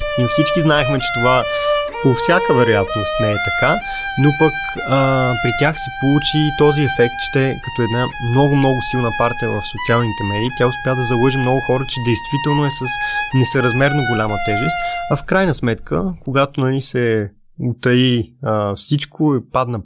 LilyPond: \new Staff \with { instrumentName = "violin" } { \time 4/4 \tempo 4 = 126 d''4. dis''8 f''4 d''4 | ais'2 dis''4 f''4 | g''2 f''2 | g''1 |
ais''4 gis''2.~ | gis''8 b''8 ais''4 gis''2~ | gis''4 ais''2 gis''4 | ais''8 gis''8 fis''4 f''2 | }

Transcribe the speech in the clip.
ние всички знаехме, че това по всяка вероятност не е така, но пък а, при тях се получи този ефект, че като една много-много силна партия в социалните медии, тя успя да залъжи много хора, че действително е с несъразмерно голяма тежест, а в крайна сметка, когато нали, се утаи а, всичко и падна